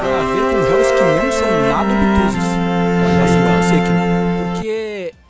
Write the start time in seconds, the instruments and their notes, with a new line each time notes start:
0.00 cello C4, viola G4, violin C5 E5
0.58 cello A#3
1.18 cello A3, viola C4
1.75 cello G3, violin A#4
2.32 cello F3, violin A4 F5